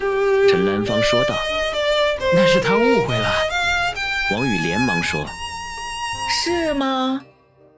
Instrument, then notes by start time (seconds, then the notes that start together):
violin
0.00 G4
0.86 D5
1.30 D#5
1.73 D5
2.20 C5
2.62 A#4
3.08 D#5
3.50 F5
3.95 G5
4.36 G#5
5.27 A#5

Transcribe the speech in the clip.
陈兰芳说道。那是他误会了，王宇连忙说：“是吗？”